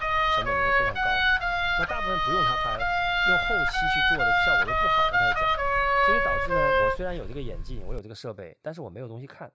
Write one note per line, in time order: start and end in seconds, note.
0.00 0.45 D#5
0.45 0.91 C#5
0.94 1.40 F#5
1.40 1.86 F5
1.88 2.78 D#5
2.78 3.71 F5
3.72 4.18 F#5
4.18 4.65 F5
4.67 5.12 D#5
5.12 5.34 F5
5.34 5.57 D#5
5.57 6.48 C#5
6.48 6.95 C5